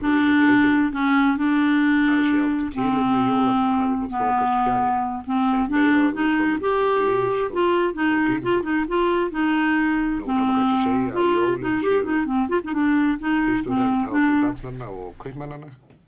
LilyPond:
\new Staff \with { instrumentName = "clarinet" } { \time 4/4 \tempo 4 = 132 d'2 cis'4 d'4~ | d'2 c'2~ | c'4 b2~ b8 c'8~ | c'8 d'4 dis'4 g'4.~ |
g'8 f'4 dis'4 f'8 dis'8 f'8~ | f'8 dis'2 c'4.~ | c'8 f'4 dis'8 g'8 dis'8 c'8 f'16 dis'16 | d'4 dis'4 c'4 d'4 | }